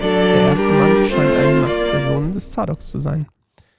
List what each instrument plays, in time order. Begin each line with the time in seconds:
0.00 cello F#3, viola D4, violin A4 D5
0.56 cello G3, violin G4 A#4
1.08 cello A3, viola C4, violin F4 C5
1.65 viola A#3, cello A#3, violin D5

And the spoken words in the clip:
Der erste Mann scheint Ahimas, der Sohn des Zadoks zu sein.